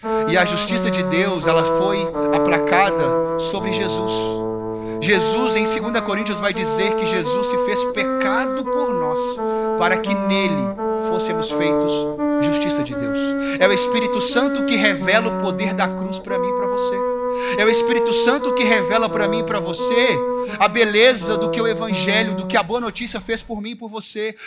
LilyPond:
\new Staff \with { instrumentName = "bassoon" } { \time 4/4 \tempo 4 = 85 a8 gis8 fis4 e4 d4 | e4 a,2~ a,16 a8.~ | a16 gis4 a4 b4 c'8.~ | c'16 b4 a4 g4 a8.~ |
a16 d4 d'4 cis'4 b8.~ | b16 cis'4 fis4.~ fis16 b4~ | b4 ais4 b4 e4 | b4 gis4 e4 fis4 | }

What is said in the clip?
E a justiça de Deus, ela foi aplacada sobre Jesus. Jesus, em 2 Coríntios, vai dizer que Jesus se fez pecado por nós, para que nele fôssemos feitos justiça de Deus. É o Espírito Santo que revela o poder da cruz para mim e para você. É o Espírito Santo que revela para mim e para você a beleza do que o Evangelho, do que a boa notícia fez por mim e por você.